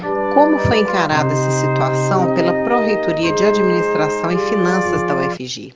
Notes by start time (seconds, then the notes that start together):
0.00 G3 D4 B4 D5
0.56 D#4
0.86 F4
1.10 C3 D#4 G4 C5
2.16 C4 D#5
2.70 A#3
3.21 G#3 G#4 C5
4.29 G3 F4 D5
4.85 F3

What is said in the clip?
Como foi encarada essa situação pela Pró-Reitoria de Administração e Finanças da UFG?